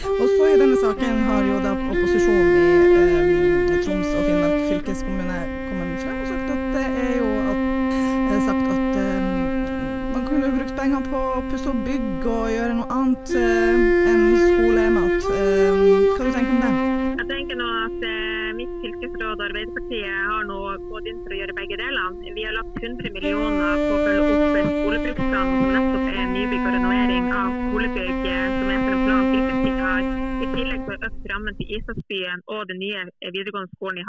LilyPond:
\new Staff \with { instrumentName = "viola" } { \time 4/4 \tempo 4 = 62 g'4 c'4 f'2 | d'4 c'2.~ | c'1~ | c'4.~ c'16 f'2 g'16~ |
g'8. c'4 f'2~ f'16~ | f'1 | d'2 c'4 b4~ | b4 c'2. | }